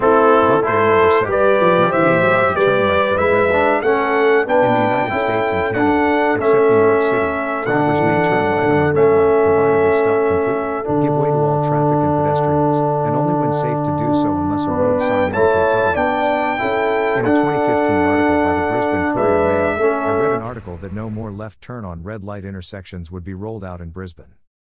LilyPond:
<<
  \new Staff \with { instrumentName = "trumpet" } { \time 4/4 \tempo 4 = 94 a'4 c''4 d''4 e''4 | d''4 e''4 fis''4 g''4~ | g''4 fis''4 e''2 | fis''2 e''2~ |
e''4 fis''2.~ | fis''2.~ fis''8 g''8 | a''4 g''2 fis''4~ | fis''2 e''2 | }
  \new Staff \with { instrumentName = "horn" } { \time 4/4 e'4 a'4 b'4 c''4 | b'2 a'4 b'4 | a'1~ | a'1~ |
a'1~ | a'2. b'4 | cis''4 d''4 a'2~ | a'2 b'4 a'4 | }
  \new Staff \with { instrumentName = "trombone" } { \time 4/4 c'4 e'4 g'2~ | g'4 e'8 d'8 cis'4 d'4 | e'4 d'4 cis'2 | d'2 cis'2~ |
cis'4 d'2.~ | d'1 | e'4 d'4 e'4 d'4~ | d'2. cis'4 | }
  \new Staff \with { instrumentName = "tuba" } { \time 4/4 a2 g8 f8 e8 fis8 | g4 gis4 a4 b4 | cis'4 d'4 a2 | d8 e8 fis8 d8 a2~ |
a4 d2.~ | d2 d'4 b4 | a4 b4 cis'4 d'4~ | d'2 gis4 a4 | }
>>